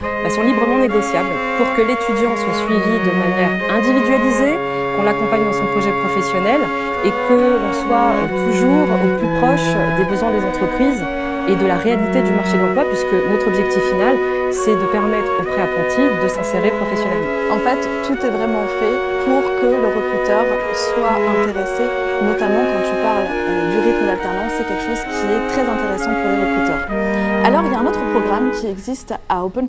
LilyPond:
<<
  \new Staff \with { instrumentName = "trumpet" } { \time 4/4 \tempo 4 = 67 dis''4 f''2 dis''4~ | dis''4 f''2.~ | f''16 fis''2 gis''4 fis''8.~ | fis''4~ fis''16 e''4 dis''4.~ dis''16~ |
dis''16 cis''4 dis''4 e''4.~ e''16~ | e''16 fis''4.~ fis''16 dis''4. e''8 | fis''4 gis''2 fis''4~ | fis''4 f''4 dis''8. cis''16 b'4 | }
  \new Staff \with { instrumentName = "saxophone" } { \time 4/4 c''4 cis''2. | c''4 cis''2.~ | cis''4~ cis''16 b'2~ b'8.~ | b'16 cis''4 ais'4 b'4.~ b'16~ |
b'16 cis''4 b'2~ b'8.~ | b'16 cis''4.~ cis''16 b'2 | cis''4 dis''4 ais'2 | gis'2 ais'4 gis'4 | }
  \new Staff \with { instrumentName = "viola" } { \time 4/4 gis'2 ais'2 | gis'1~ | gis'16 cis'4 fis'4 e'4 dis'8.~ | dis'16 cis'4 fis'2~ fis'8.~ |
fis'2~ fis'16 gis'4.~ gis'16~ | gis'16 fis'2~ fis'8. gis'4 | fis'2 f'4 dis'4~ | dis'4 cis'4 ais4 dis'4 | }
  \new Staff \with { instrumentName = "cello" } { \time 4/4 gis4 cis'8 c'8 ais8 gis8 fis4 | gis4 cis2~ cis16 cis'8 b16~ | b16 ais8 gis8 fis4 e4 b8.~ | b16 ais4 fis4 b4.~ b16~ |
b16 ais4 b4 gis4 cis'8.~ | cis'16 ais4.~ ais16 b4 ais8 gis8 | ais4 c'4 d'4 dis'4 | c'4 cis'4 g4 gis4 | }
>>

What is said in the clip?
bah, sont librement négociables pour que l'étudiant soit suivi de manière individualisée, qu'on l'accompagne dans son projet professionnel et que l'on soit euh, toujours au plus proche des besoins des entreprises et de la réalité du marché de l'emploi, puisque notre objectif final, c'est de permettre aux pré-apprentis de s'insérer professionnellement. En fait, tout est vraiment fait pour que le recruteur soit intéressé, notamment quand tu parles euh, du rythme d'alternance, c'est quelque chose qui est très intéressant pour les recruteurs. Alors, il y a un autre programme qui existe à Open